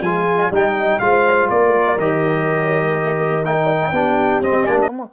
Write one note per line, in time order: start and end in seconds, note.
0.00 0.49 F3
0.00 0.52 F4
0.00 0.50 G#4
0.00 0.51 G#5
0.50 1.00 G3
0.50 1.00 D#4
0.50 0.99 D#5
0.50 0.99 G5
0.99 1.49 G#3
0.99 1.98 F4
0.99 1.50 C5
0.99 1.47 F5
1.49 1.97 A#3
1.49 3.94 A#4
1.49 1.98 D5
1.97 3.91 D#3
1.97 3.44 G4
1.97 3.45 D#5
3.44 3.93 D#4
3.44 4.42 G5
3.91 4.40 B3
3.91 4.43 D4
3.91 4.88 G4
4.41 4.65 C4
4.41 4.68 C4
4.41 4.66 D#5
4.66 4.88 A#3
4.66 4.88 D4
4.66 4.78 D5
4.81 4.88 D#5